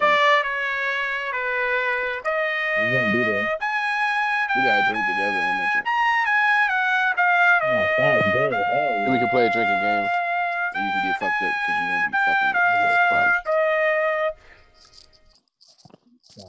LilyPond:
\new Staff \with { instrumentName = "trumpet" } { \time 4/4 \tempo 4 = 134 d''4 cis''2 b'4~ | b'4 dis''2. | gis''2 g''4 gis''4~ | gis''4 ais''4 gis''4 fis''4 |
f''4 dis''2 f''4~ | f''1 | g''4 gis''2 g''4 | f''2 dis''2 | }